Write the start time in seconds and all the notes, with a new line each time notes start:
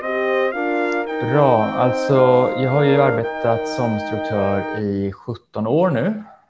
0.00 C4 G4 C5 D#5
0.51 D4 F4 A#4 F5
1.06 D#4 G5
1.58 C4 C5
2.12 G#3 F5
2.69 A#3 D4 A#4
3.20 D#3 D#4 G5
4.26 D#4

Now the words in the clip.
Bra, alltså jag har ju arbetat som struktör i 17 år nu